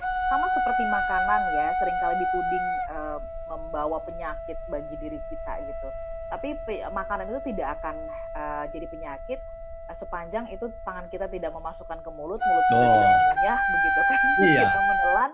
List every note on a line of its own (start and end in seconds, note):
0.00 2.86 F#5
2.86 12.38 E5
12.38 13.33 F#5
13.35 15.22 G5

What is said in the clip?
sama seperti makanan ya, sering kali dituding uh, membawa penyakit bagi diri kita gitu. Tapi makanan itu tidak akan uh, jadi penyakit uh, sepanjang itu tangan kita tidak memasukkan ke mulut, mulut kita oh. tidak mengunyah, begitu kan? Iya. kita menelan.